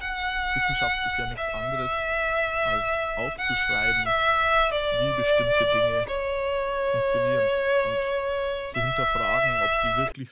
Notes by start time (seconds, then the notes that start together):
0.00 F#5
1.36 E5
3.37 F#5
4.05 E5
4.71 D5
6.07 C#5
8.74 E5